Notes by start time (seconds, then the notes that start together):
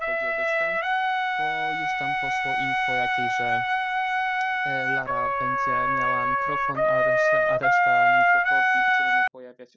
0.00 E5
0.82 F#5
5.06 C#5
6.75 D#5
7.62 F5
8.45 F#5